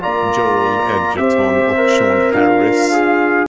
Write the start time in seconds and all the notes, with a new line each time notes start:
0.00 A#3 F4 D5 A#5
1.16 C4 G4 C5 E5
1.76 A#4
2.31 D4 F4 F5
2.92 G#4